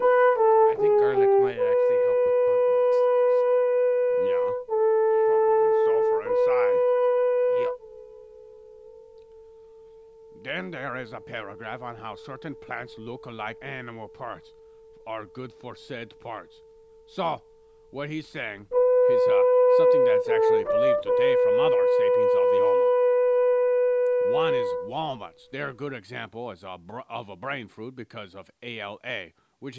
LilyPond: \new Staff \with { instrumentName = "horn" } { \time 4/4 \tempo 4 = 77 b'8 a'8 gis'8 g'8 b'2~ | b'2 a'2 | b'2 a'2~ | a'1~ |
a'1~ | a'1 | b'2 a'8 d''8 b'4~ | b'1 | }